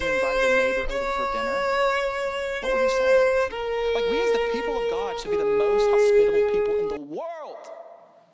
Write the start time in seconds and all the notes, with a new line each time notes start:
0.00 C5
0.89 C#5
2.62 C5
3.50 A#4
5.24 G#4